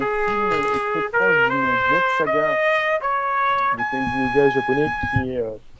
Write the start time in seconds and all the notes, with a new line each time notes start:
0.00 G#4
1.12 A#4
1.49 C5
2.25 D#5
3.01 C#5
3.77 G#5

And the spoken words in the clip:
film est très proche d'une autre saga de Kaiju Ega japonais qui est, euh,